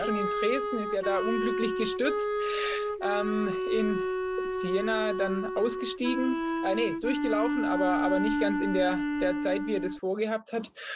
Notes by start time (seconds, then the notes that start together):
0.00 G#4
1.00 F#4
2.00 G#4
2.98 F#4
6.02 E4
7.01 D4